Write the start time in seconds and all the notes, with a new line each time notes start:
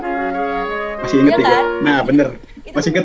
0.00 C#4 F4 G#4 F5
0.16 F#4
0.33 G#4 C#5
0.67 G#3 D#5
0.97 F#4 C5
1.31 A#3 F4 A#4 C#5